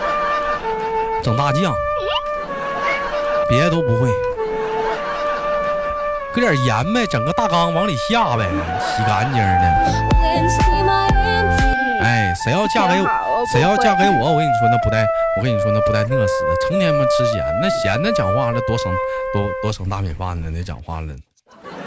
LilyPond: \new Staff \with { instrumentName = "flute" } { \time 4/4 \tempo 4 = 97 d''4 a'4 d''2 | cis''4 d''4 b'4 a'4 | d''2 cis''4 d''4~ | d''2 fis''4 g''4 |
a''2 g''2 | a''2 g''4 f''4 | e''4 d''4 c''4 d''4 | e''4 d''4 c''2 | }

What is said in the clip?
整大酱，别的都不会。搁点盐呗，整个大缸往里下呗，洗干净的。哎，谁要嫁给我谁要嫁给我，我跟你说那不带，我跟你说那不带饿死的，成天嘛吃咸，那咸的讲话了多省多多省大米饭呢，那讲话了，